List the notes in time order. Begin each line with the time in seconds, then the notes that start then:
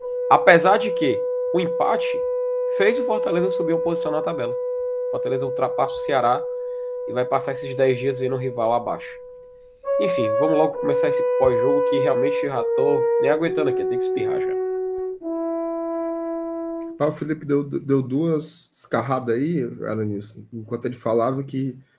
0.00 B4
9.83 C#5
10.73 B4
12.53 A#4
13.44 F#4
15.21 E4